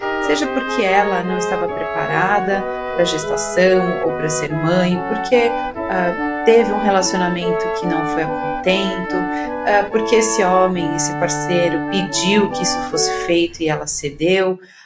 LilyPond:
<<
  \new Staff \with { instrumentName = "flute" } { \time 4/4 \tempo 4 = 144 dis''1 | e''4 fis''4 dis''4.~ dis''16 e''16~ | e''8. fis''8 e''8 dis''4 e''4 fis''16~ | fis''8. g''4 e''4 fis''4 g''16~ |
g''8. a''4 e''4 fis''4 g''16~ | g''8. e''4 fis''4 gis''4 a''16~ | a''4.~ a''16 fis''2~ fis''16~ | fis''8 g''8 a''4 g''4 fis''4 | }
  \new Staff \with { instrumentName = "oboe" } { \time 4/4 ais'4 c''4 cis''4 c''4 | cis''2 b'2~ | b'8. cis''4 b'4 gis'4 a'16~ | a'8. b'4 a'2 b'16~ |
b'8. a'4 cis''4 d''4 b'16~ | b'8. a'2 b'4 cis''16~ | cis''4.~ cis''16 a'2~ a'16~ | a'2 d''4 cis''4 | }
  \new Staff \with { instrumentName = "saxophone" } { \time 4/4 g'4. gis'8 ais'4 gis'4~ | gis'4 fis'2~ fis'8. gis'16~ | gis'8. fis'2 e'4 cis'16~ | cis'8. d'4 e'4 d'4~ d'16~ |
d'8. e'4 a'2 d'16~ | d'8. e'4 d'2 e'16~ | e'4.~ e'16 d'2~ d'16~ | d'4 e'4 d'4 fis'4 | }
  \new Staff \with { instrumentName = "tuba" } { \time 4/4 dis'8 d'8 c'4 g4 gis4 | cis'4 ais4 b4 ais8. gis16~ | gis8. ais4 b4 e4 fis16~ | fis8. b4 cis'4 d'4 b16~ |
b8. cis'4 a4 d'4 b16~ | b8. cis'4 d'4 b4 a16~ | a4.~ a16 d2~ d16 | d'4 cis'4 b4 a4 | }
>>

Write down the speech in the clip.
Seja porque ela não estava preparada para gestação ou para ser mãe, porque uh, teve um relacionamento que não foi a contento, uh, porque esse homem, esse parceiro, pediu que isso fosse feito e ela cedeu.